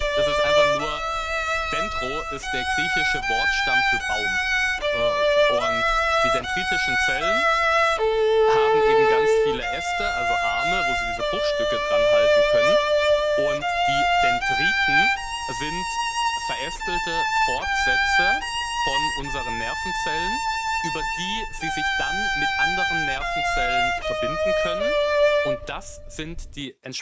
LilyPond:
\new Staff \with { instrumentName = "violin" } { \time 4/4 \tempo 4 = 75 d''4 e''2 fis''4 | g''4 fis''4 d''4 e''4 | fis''4 e''4 a'2 | f''2 d''2~ |
d''4 f''4 g''4 ais''4~ | ais''4 a''4 g''4 ais''4 | a''2. g''4~ | g''4 f''4 dis''4 d''4 | }